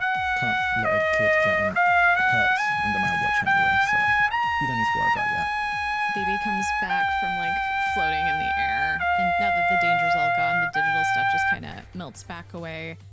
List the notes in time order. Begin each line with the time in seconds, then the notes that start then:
0.00 F#5
0.84 D#5
1.75 F5
2.15 F#5
2.57 G#5
3.45 G5
3.86 G#5
4.30 A#5
5.16 G#5
6.88 G5
8.99 F5
10.73 G5